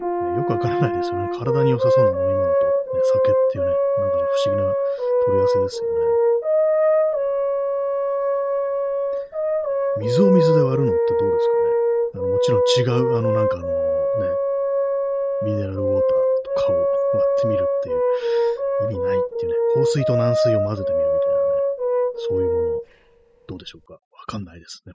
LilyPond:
\new Staff \with { instrumentName = "horn" } { \time 4/4 \tempo 4 = 84 f'2 ais'8 c''8 cis''4 | c''4 cis''2 b'4 | ais'4 dis''4 cis''2~ | cis''4 dis''8 cis''8 b'4 ais'4~ |
ais'4 b'4 ais'8 c''8 cis''4~ | cis''2 c''4 cis''4~ | cis''4 b'8 ais'8 cis''8 b'8 ais'4 | dis''4 cis''4. b'8 ais'4 | }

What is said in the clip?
ね、よくわからないですよね。体に良さそうな飲み物と、ね、酒っていうね、なんか不思議な取り合わせですよね。水を水で割るのってどうですかねあの、もちろん違う、あの、なんかあの、ね、ミネラルウォーターとかを割ってみるっていう意味ないっていうね、香水と軟水を混ぜてみるみたいなね、そういうもの、どうでしょうかわかんないですね。